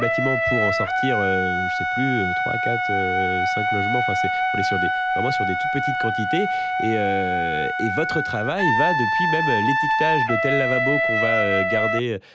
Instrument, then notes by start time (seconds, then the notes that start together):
trumpet
0.00 E5
0.86 F#5
8.57 A5
10.28 E5